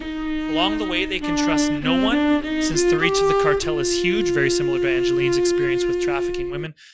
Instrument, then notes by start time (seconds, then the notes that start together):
viola
0.00 D#4
1.20 D4
1.83 C4
2.11 D4
2.43 D#4
2.73 F4
2.99 G4
3.63 F4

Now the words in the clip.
Along the way, they can trust no one since the reach of the cartel is huge, very similar to Angeline's experience with trafficking women.